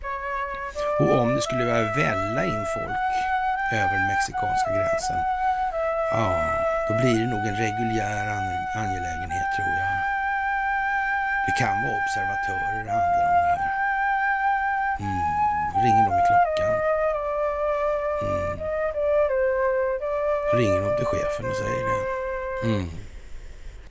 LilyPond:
\new Staff \with { instrumentName = "flute" } { \time 4/4 \tempo 4 = 84 cis''4 d''4 e''2 | fis''4 g''4 fis''8 e''8 fis''4 | e''2 fis''2~ | fis''4 g''2.~ |
g''2 f''4 g''4~ | g''4 gis''4 g''8 f''8 dis''4 | d''2 dis''8 d''8 c''4 | d''2 c''2 | }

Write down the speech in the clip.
Och om det skulle börja välla in folk över den mexikanska gränsen, ja, då blir det nog en reguljär angelägenhet tror jag. Det kan vara observatörer det handlar om det här. Mm, då ringer de i klockan. Mm. Då ringer de till chefen och säger det. Mm.